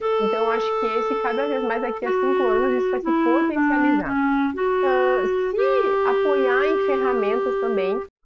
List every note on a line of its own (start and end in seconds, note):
0.00 2.02 A4
2.03 3.02 F#4
3.02 3.52 E4
3.52 4.02 D4
4.03 4.54 C#4
4.54 5.54 F#4
5.54 8.06 G4